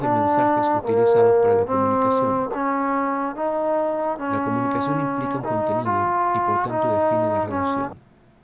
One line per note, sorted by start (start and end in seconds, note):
0.00 0.83 D4
0.83 1.66 A#3
1.66 2.49 C4
2.54 3.35 C#4
3.35 4.17 D#4
4.17 5.42 C#4
5.44 5.84 D#4
5.84 6.68 F4
6.68 7.48 D#4
7.48 7.90 C#4